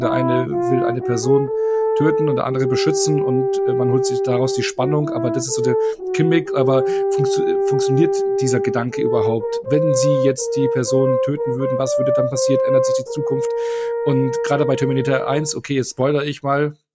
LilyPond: \new Staff \with { instrumentName = "horn" } { \time 4/4 \tempo 4 = 123 e'4 f'4 fis'8 gis'8 a'4~ | a'4 g'2.~ | g'4.~ g'16 fis'8 e'4 a'8.~ | a'16 fis'4 g'2~ g'8.~ |
g'2~ g'16 a'4 ais'8 c''16~ | c''4~ c''16 ais'4 c''4 ais'8 c''16~ | c''16 d''4 c''4. ais'4~ ais'16~ | ais'1 | }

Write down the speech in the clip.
Der eine will eine Person töten und der andere beschützen und äh, man holt sich daraus die Spannung, aber das ist so der Gimmick, aber funktio funktioniert dieser Gedanke überhaupt? Wenn sie jetzt die Person töten würden, was würde dann passiert? Ändert sich die Zukunft? Und gerade bei Terminator 1, okay, jetzt spoiler ich mal,